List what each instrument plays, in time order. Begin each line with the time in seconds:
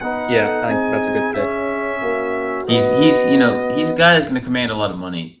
0.00 tuba B3, trombone D#4, horn B4, trumpet F#5
0.33 horn A4
0.67 tuba C4, horn G#4, trumpet G#5
1.33 tuba C#4, trombone C#4, trumpet E5
2.00 tuba A#3, horn F#4
2.67 tuba B3, trombone B3, trumpet D#5